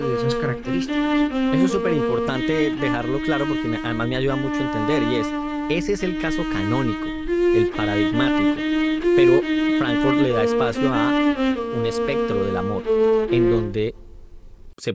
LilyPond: \new Staff \with { instrumentName = "viola" } { \time 4/4 \tempo 4 = 140 ais4. c'8 d'4 c'4 | ais4. dis'4 d'8 dis'4~ | dis'2 d'2~ | d'2 dis'2~ |
dis'4 f'4 dis'4 d'4 | dis'4 f'4 dis'4 d'4 | ais4 c'8 d'4 c'8 ais4~ | ais2 a4 f4 | }